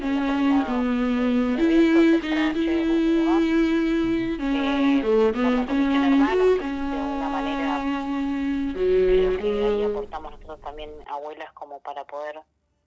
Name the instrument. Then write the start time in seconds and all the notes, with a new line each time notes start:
viola
0.00 C#4
0.67 B3
1.58 E4
2.22 D#4
2.54 E4
4.39 C#4
5.02 A3
5.34 B3
5.68 C#4
6.27 F#4
6.60 C#4
8.74 F#3
9.39 G#3